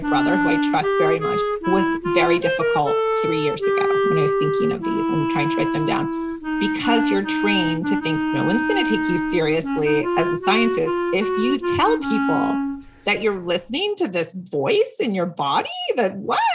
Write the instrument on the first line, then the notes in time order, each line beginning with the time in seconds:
clarinet
0.01 D4
0.80 G4
1.18 G#4
1.60 E4
2.01 F4
2.41 C5
2.59 A#4
2.83 A4
3.59 G4
4.79 E4
6.40 D#4
6.80 D4
7.21 D#4
7.80 D4
8.00 D#4
9.60 C#4
9.82 D#4
10.02 F4
10.39 F#4
10.83 F4
11.17 F#4
11.59 F4
11.80 D#4
11.99 C#4